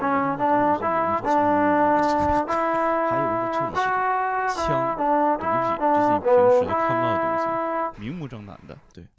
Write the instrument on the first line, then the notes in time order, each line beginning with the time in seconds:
trombone
0.00 C#4
0.38 D4
0.81 E4
1.24 D4
2.47 E4
3.75 F#4
4.56 E4
4.97 D4
5.39 E4
5.79 D4
6.23 B3
6.68 E4